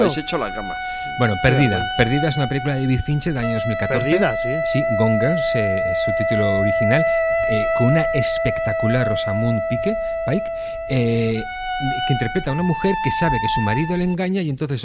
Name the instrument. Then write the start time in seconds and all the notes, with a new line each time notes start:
violin
0.00 F#5
3.41 E5
11.33 F#5
12.47 A5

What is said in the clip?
habéis hecho la cama. Bueno, Perdida. Perdida es una película de David Fincher del año 2014. Perdida, sí. Sí, se- es su título original, eh, con una espectacular Rosamund Pike, Pike eh, que interpreta a una mujer que sabe que su marido le engaña y entonces